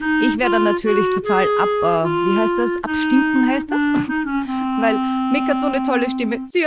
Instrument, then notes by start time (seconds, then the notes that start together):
clarinet
0.00 D#4
0.41 F4
0.83 F#4
1.22 G#4
2.01 F4
2.83 D#4
3.67 D4
4.06 D#4
4.24 C#4
4.45 C4